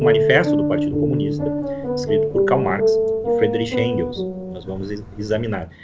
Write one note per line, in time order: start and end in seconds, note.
0.00 0.43 A3
0.43 0.90 D4
0.92 1.38 D3
1.39 1.61 D4
1.61 1.84 C#4
1.84 2.06 B3
2.06 2.30 A3
2.33 2.78 G3
2.78 3.24 A3
3.24 3.71 A#3
3.71 4.16 B3
4.16 4.62 F#3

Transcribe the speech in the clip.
Manifesto do Partido Comunista, escrito por Karl Marx e Friedrich Engels. Nós vamos examinar.